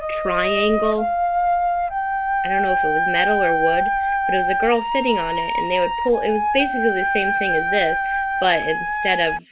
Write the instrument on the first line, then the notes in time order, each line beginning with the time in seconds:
flute
0.00 D#5
0.96 F5
1.89 G5
4.69 A#5
6.12 G#5
6.58 G5
8.45 G#5